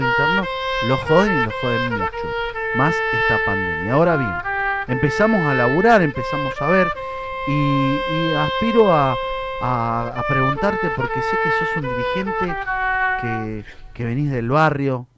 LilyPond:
\new Staff \with { instrumentName = "oboe" } { \time 4/4 \tempo 4 = 142 ais'4 c''4. ais'8 a'8 c''8~ | c''8 ais'16 a'16 ais'4 a'2~ | a'4. f'4 g'4 a'8~ | a'2~ a'8 c''4 d''8~ |
d''8 c''2.~ c''8~ | c''1 | d''4 a'4 ais'16 a'4.~ a'16 | b'4 a'8 g'8 fis'2 | }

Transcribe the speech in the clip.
interno lo joden y lo joden mucho, más esta pandemia. Ahora bien, empezamos a laburar, empezamos a ver y, y aspiro a, a, a preguntarte porque sé que sos un dirigente que, que venís del barrio,